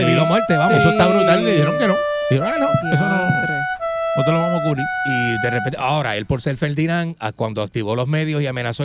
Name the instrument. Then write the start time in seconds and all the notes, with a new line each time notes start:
clarinet
0.00 E5
0.48 F5
0.94 E5
1.40 D5
2.39 E5
2.82 F#5
3.78 E5
4.76 F#5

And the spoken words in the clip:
de vida o muerte, vamos. Eso está brutal. Le dijeron que no. Dijeron, ah, no, eso no. No te lo vamos a cubrir. Y de repente, ahora, él por ser Ferdinand, a- cuando activó los medios y amenazó